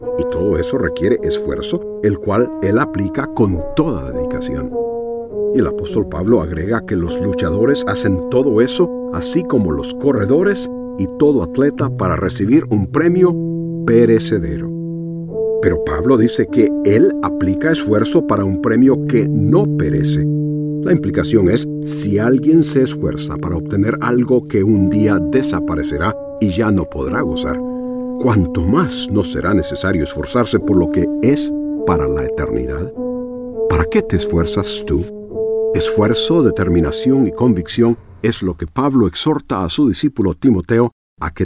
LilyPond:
\new Staff \with { instrumentName = "tuba" } { \time 4/4 \tempo 4 = 51 b4 gis4 dis'4 cis'8 b8 | ais8 gis8 fis4 b2~ | b2 b,4 e4~ | e4 a4 d'2 |
d1~ | d4 d'4 cis'4 b4~ | b4 cis'4 d'4 a4 | b8 a8 gis4 a2 | }